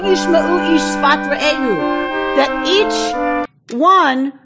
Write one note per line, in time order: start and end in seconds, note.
0.00 1.37 G3
0.00 1.41 D4
0.00 1.41 B4
0.00 2.76 G5
1.37 1.72 C4
1.37 1.75 D#4
1.37 3.12 C5
1.75 2.09 D4
1.75 2.10 F4
2.09 2.43 D#4
2.09 2.45 G4
2.46 2.76 C4
2.46 3.13 D#4
2.76 3.10 A3
2.76 3.45 F5
3.10 3.45 B3
3.10 3.45 D4
3.10 3.45 D5